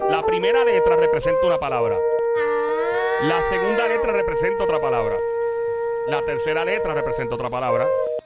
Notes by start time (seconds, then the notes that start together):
0.00 G4
0.21 A4
0.40 A#4
1.22 C5
1.68 A#4
7.65 C5